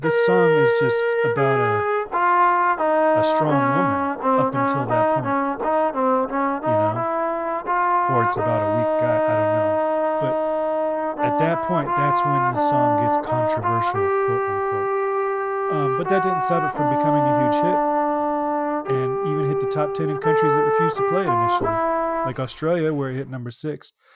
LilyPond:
\new Staff \with { instrumentName = "trombone" } { \time 4/4 \tempo 4 = 86 ais'2 gis'4 f'4 | dis'4 cis'4 c'8 cis'8 dis'8 cis'8 | dis'8 c'8 cis'8 dis'8 e'4 f'4 | dis'1 |
d'8 e'8 f'4 d'4 dis'8 f'8 | g'2. fis'4 | d'2. g'4~ | g'4 a'4 g'8 f'8 e'4 | }